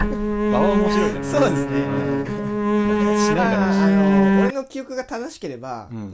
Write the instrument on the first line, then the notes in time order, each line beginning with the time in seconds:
cello
0.00 G#3
1.12 C#3
2.27 G#3
3.37 G3